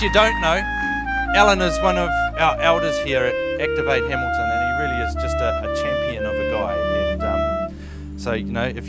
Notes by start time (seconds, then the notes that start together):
0.00 A#5
0.53 G#5
1.04 G5
1.26 F5
1.55 D#5
2.04 F5
2.32 D#5
2.55 D5
3.08 C5
3.59 A#4
4.10 F5
5.14 E5
5.62 D5
6.16 C5
6.65 D5
7.18 E5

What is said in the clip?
you don't know, Alan is one of our elders here at Activate Hamilton, and he really is just a, a champion of a guy. And um, so, you know, if